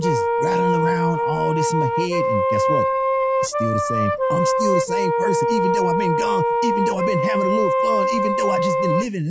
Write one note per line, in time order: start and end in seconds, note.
0.00 2.09 A#4
2.09 3.48 C5
3.50 4.17 D5
4.17 4.86 C5
4.86 6.95 A#4
6.95 9.05 C5